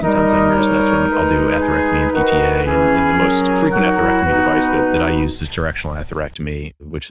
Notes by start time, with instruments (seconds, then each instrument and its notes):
0.00 bassoon G3, clarinet D#4, oboe A#4, flute D#5
0.55 flute C#5
1.09 bassoon G#3, flute B4
1.60 oboe G#4
2.11 bassoon D#3, oboe F#4
2.64 bassoon E3, clarinet C#4, oboe G#4
3.17 bassoon F#3, flute A#4
3.70 clarinet D#4, oboe F#4
3.98 clarinet E4
4.24 bassoon B2, clarinet D#4, flute B4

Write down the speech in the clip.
than 10 centimeters, and that's when I'll do atherectomy and PTA. And, and the most frequent atherectomy device that, that I use is directional atherectomy, which